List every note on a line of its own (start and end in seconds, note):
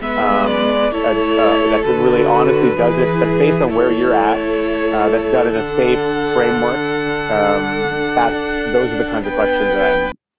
0.00 0.91 G#3
0.00 0.92 B3
0.00 0.93 B4
0.00 0.45 E5
0.45 0.91 D5
0.91 1.83 A3
0.91 1.83 E4
0.91 2.77 A4
0.91 1.84 C#5
1.83 2.75 D3
1.83 2.75 F#4
1.83 3.69 B4
2.75 3.67 E3
2.75 5.54 E4
2.75 3.69 G#4
3.69 5.52 A3
3.69 9.23 A4
3.69 5.52 C#5
5.52 8.28 D3
5.52 10.12 D4
5.52 9.21 F#5
8.31 9.21 D4
9.21 10.12 B3
9.21 10.12 B4
9.21 10.12 G5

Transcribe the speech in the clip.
um, a, uh, that's really honestly does it. That's based on where you're at. Uh, that's done in a safe framework. Um, that's those are the kinds of questions that I'm